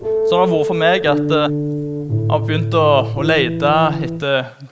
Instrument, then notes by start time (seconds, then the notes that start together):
tuba
0.02 A3
1.05 D3
2.09 A2
3.16 E3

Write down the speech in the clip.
Sånn har det vært for meg at eh, jeg har begynt å, å lete etter